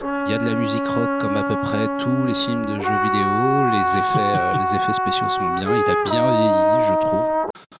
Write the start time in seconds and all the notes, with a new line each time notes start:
0.01 C#4
2.83 F#4
5.64 G#4
6.07 D#4